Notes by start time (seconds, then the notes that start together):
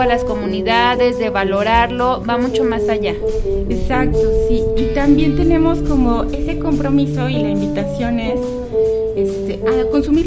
0.00 B3
0.44 F#3
0.94 B3
1.40 F#3
2.29 B3
2.51 A3
2.72 G#3
3.20 A3
3.43 G3
3.67 F#3
3.91 D3
4.11 A3
5.03 D3
7.32 D4
7.77 C#4
8.25 B3
8.71 A3
9.14 G3
9.61 A3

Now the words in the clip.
a las comunidades, de valorarlo, va mucho más allá. Exacto, sí. Y también tenemos como ese compromiso y la invitación es este, a consumir